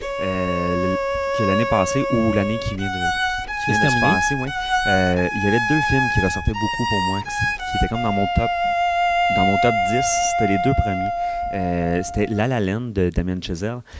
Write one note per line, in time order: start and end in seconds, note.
0.01 2.77 C#5
2.77 3.47 F#5
3.47 4.46 G#5
4.46 5.15 F#5
5.16 6.53 G#5
6.53 7.22 A#5
7.25 7.59 G#5
7.59 7.93 F#5
7.93 12.41 F5